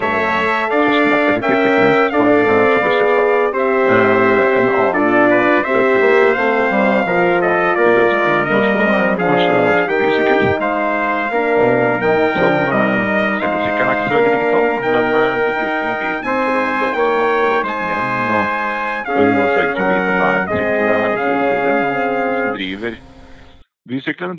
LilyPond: <<
  \new Staff \with { instrumentName = "trumpet" } { \time 4/4 \tempo 4 = 85 e''4 f''4 g''4 f''4~ | f''4 e''2 d''4 | e''4 f''4. dis''8 d''4 | dis''4 f''4 g''4 f''4~ |
f''4 g''4 dis''4 f''4~ | f''4 g''2 gis''4 | g''4 gis''2 f''4 | fis''4 dis''4 f''2 | }
  \new Staff \with { instrumentName = "trumpet" } { \time 4/4 cis''4 d''4 e''4 d''4~ | d''4 c''2 a'8 b'8 | c''2 ais'8 a'8 ais'4~ | ais'4 gis'4 g'4 c''4 |
ais'2. c''4 | ais'2. c''4 | cis''4 c''2 gis'4 | ais'4 gis'2. | }
  \new Staff \with { instrumentName = "horn" } { \time 4/4 a'2 ais'4 a'4 | gis'4 g'2 f'4 | g'4 c'4 f'2 | ais8 c'8 d'4 dis'2 |
d'4 dis'8 d'8 dis'2 | d'4 dis'2.~ | dis'2. cis'4~ | cis'4 c'4 cis'4 c'4 | }
  \new Staff \with { instrumentName = "bassoon" } { \time 4/4 a4 d'4 cis'4 d'8 c'8 | b4 c'2 d'4 | c'8 ais8 a8 g8 f4 ais8 gis8 | g4 f4 dis4 gis4 |
ais4 dis8 f8 g4 gis4 | ais4 dis4 dis'4 c'4 | ais4 gis2 cis'4 | fis4 gis4 cis2 | }
>>